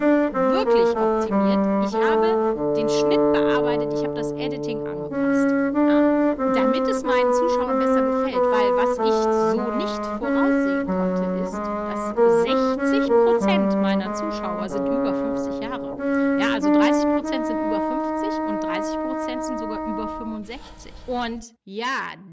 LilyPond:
\new Staff \with { instrumentName = "bassoon" } { \time 4/4 \tempo 4 = 94 d'8 c'8 ais8 a8 g4 a4 | d1 | cis'4 d'4 c'4 b4 | c'4 b4 a4 gis4 |
cis'4 fis4 gis4 ais8 c'8 | cis'8 ais8 g4 gis4 cis4~ | cis4 cis'4 d'4 dis'4~ | dis'1 | }